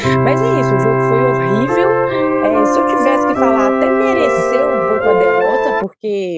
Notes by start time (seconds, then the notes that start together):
0.00 C3 E4 G4 C5
1.66 F4 A4 C5
2.09 D#4 G4
2.51 D4 F4 D5
2.93 B4
3.34 C4 G4 C5 E5
4.16 A#3
5.01 A3 F4 F5
5.40 E4 A5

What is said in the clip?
Mas é isso, o jogo foi horrível. É, se eu tivesse que falar, até mereceu um pouco a derrota, porque